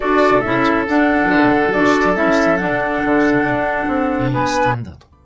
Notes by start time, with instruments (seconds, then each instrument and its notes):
0.00 bassoon D4, clarinet F#4, oboe A4, flute D5
0.41 bassoon C#4, clarinet E4, flute E5
0.87 clarinet D4, bassoon D4, flute F#5
1.28 bassoon D3
1.72 bassoon D4, clarinet F#4, flute D5
2.14 bassoon C#4, clarinet E4, flute E5
2.57 bassoon D4, clarinet D4, flute F#5
3.04 bassoon D3
3.43 bassoon D4
3.87 bassoon C4
4.32 bassoon B3, oboe B4, flute G#5